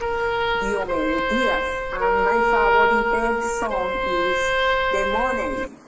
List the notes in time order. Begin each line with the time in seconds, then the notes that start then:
0.00 A#4
0.88 C5
2.00 A#4
3.69 C5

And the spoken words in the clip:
Diomedes Díaz. And my favorite song is The Money,